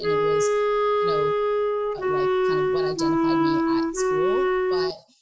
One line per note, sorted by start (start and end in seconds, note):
0.00 1.97 G#4
1.98 2.95 F#4
2.95 3.93 E4
3.93 4.90 F#4